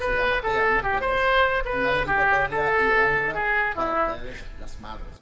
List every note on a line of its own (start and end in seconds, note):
0.00 0.42 B4
0.43 0.83 A4
0.83 1.01 G4
1.01 1.63 C5
1.65 2.06 B4
2.06 2.48 G4
2.51 3.34 A4
3.34 3.75 G#4
3.75 4.17 E4